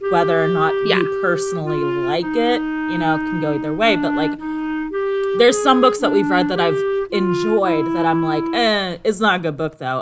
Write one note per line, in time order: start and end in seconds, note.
0.00 1.63 G4
1.63 2.18 F4
2.19 3.81 D#4
3.81 4.36 D4
4.36 4.90 D#4
4.90 5.44 G4
5.45 5.99 G#4
5.99 6.52 D4
6.52 7.07 G4
7.10 7.61 F4
7.61 8.70 E4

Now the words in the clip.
Whether or not Yeah. you personally like it, you know, can go either way. But like there's some books that we've read that I've enjoyed that I'm like, eh, it's not a good book though.